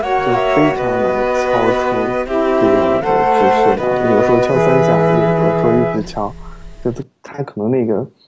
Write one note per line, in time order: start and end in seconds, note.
0.00 0.75 A#3
0.00 2.26 F#4
0.00 0.76 C#5
0.00 0.35 F#5
0.35 0.73 E5
0.76 2.26 B3
0.76 2.26 B4
0.76 2.26 D#5
2.26 3.01 C4
2.26 3.00 E4
2.26 3.02 G4
2.26 3.01 E5
3.00 3.77 A3
3.00 3.75 A4
3.00 3.77 C5
3.00 3.76 F#5
3.77 4.52 B3
3.77 4.50 F#4
3.77 6.02 B4
3.77 4.51 D#5
4.50 6.03 E3
4.50 6.00 G#4
4.50 6.01 E5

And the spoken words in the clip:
就非常难敲出这个指示来，有时候敲三下，有有时候一直敲，就它它可能那个